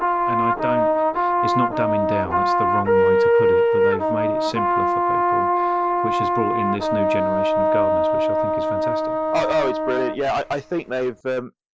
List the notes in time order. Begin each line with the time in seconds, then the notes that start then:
0.00 F4
0.58 D#4
1.14 F4
1.71 D#4
2.31 F4
2.85 A#4
3.98 D#4
4.54 F4
6.79 D#4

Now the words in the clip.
and I don't, it's not dumbing down. That's the wrong way to put it, but they've made it simpler for people which has brought in this new generation of gardeners, which I think is fantastic. Oh, oh it's brilliant. Yeah, I, I think they've, um,